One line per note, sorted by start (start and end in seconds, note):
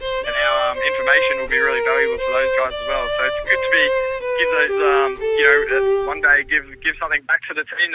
0.00 0.23 C5
0.23 0.73 D5
0.73 1.48 C5
1.50 2.17 A#4
2.17 2.66 C5
2.70 3.44 D5
3.46 4.20 C5
4.20 4.67 B4
4.67 5.17 G4
5.20 5.68 A4
5.68 6.17 G4